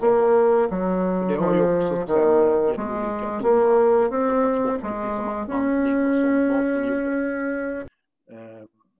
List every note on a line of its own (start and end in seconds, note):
0.00 0.68 A#3
0.69 1.38 F#3
1.38 2.06 F3
2.06 2.75 D#3
2.76 3.42 G#3
3.42 4.10 A#3
4.10 4.78 C4
4.82 5.46 G#3
5.46 7.85 C#4